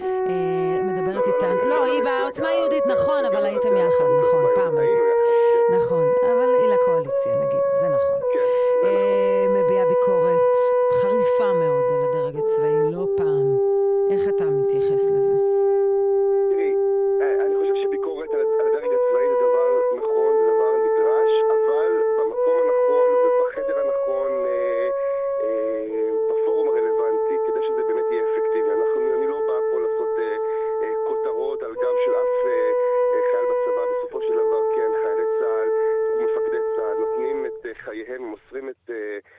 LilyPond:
\new Staff \with { instrumentName = "horn" } { \time 4/4 \tempo 4 = 51 fis'4 b'4 cis''4 b'4 | ais'4 b'4 cis''4 b'4~ | b'2~ b'8 a'8 g'4~ | g'2.~ g'8 a'8 |
b'4 a'2 b'4 | cis''2 a'2~ | a'2. b'4~ | b'4 a'2. | }